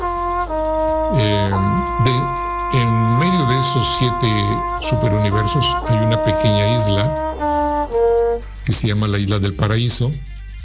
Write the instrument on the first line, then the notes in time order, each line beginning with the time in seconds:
trombone
0.00 F4
0.48 D#4
1.54 F4
4.82 D#4
5.31 F4
5.83 D#4
7.38 D4
7.89 A#3